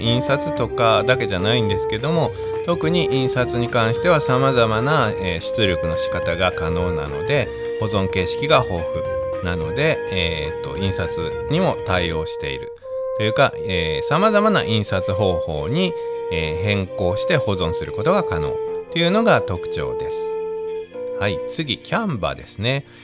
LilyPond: \new Staff \with { instrumentName = "horn" } { \time 4/4 \tempo 4 = 89 d'4 g'4 a'4 ais'8 a'8 | g'4 f'8 ais'4. a'8 ais'8 | c''4. ais'4 a'8 ais'4~ | ais'4 c''4 ais'2~ |
ais'2. c''4 | ais'2 c''4 ais'4~ | ais'4 c''4 ais'8 a'4. | b'4 a'2 b'4 | }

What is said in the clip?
印刷とかだけじゃないんですけども特に印刷に関しては様々な、えー、出力の仕方が可能なので保存形式が豊富なので、えー、っと印刷にも対応している。というか、えー、様々な印刷方法に、え、変更して保存することが可能。というのが特徴です。はい、次、キャンバですね。